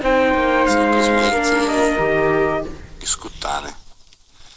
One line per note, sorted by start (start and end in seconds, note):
0.00 0.34 C4
0.00 1.32 D#4
0.00 1.31 C5
0.00 0.66 G5
0.34 0.67 A#3
0.66 1.31 G#3
0.66 1.65 F5
1.31 1.97 A#3
1.31 1.98 D4
1.31 2.62 A#4
1.67 2.66 D#5
1.98 2.64 D#3
1.98 2.64 G4